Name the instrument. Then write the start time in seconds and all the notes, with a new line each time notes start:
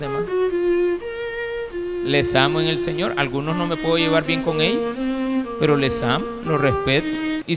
viola
0.02 G#4
0.27 F#4
0.50 F4
1.01 A#4
1.70 F4
3.47 D4
3.73 D#4
3.97 D4
4.25 C4
4.46 A#3
4.95 C4
5.44 A#3
6.44 G4
6.97 D#4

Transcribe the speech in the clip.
demás les amo en el Señor. Algunos no me puedo llevar bien con ellos, pero les amo, los respeto. Y